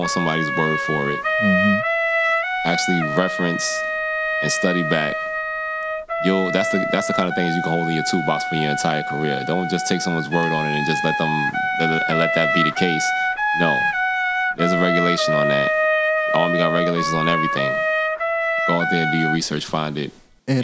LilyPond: \new Staff \with { instrumentName = "trumpet" } { \time 4/4 \tempo 4 = 99 cis''2 dis''4 e''4 | fis''4 dis''2.~ | dis''2 e''2 | fis''1~ |
fis''4 gis''2 fis''4 | e''4 fis''4 gis''4 fis''4 | e''4 dis''2. | cis''4 dis''4 e''4 fis''4 | }